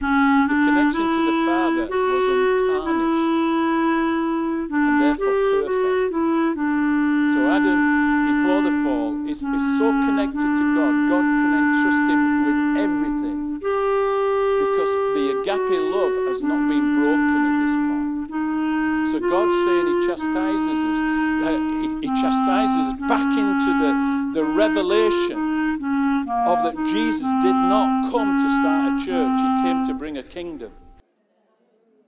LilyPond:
\new Staff \with { instrumentName = "clarinet" } { \time 4/4 \tempo 4 = 64 cis'8 d'8 e'4 fis'4 e'4~ | e'4 d'8 g'8 fis'8 e'8 d'4~ | d'2 cis'4 d'4~ | d'2~ d'8 g'4.~ |
g'8 fis'4 d'2 dis'8~ | dis'8 f'4 dis'2 c'8~ | c'8 cis'4. dis'8 f'8 dis'8 cis'8 | ais8 dis'8 c'4 cis'4 c'4 | }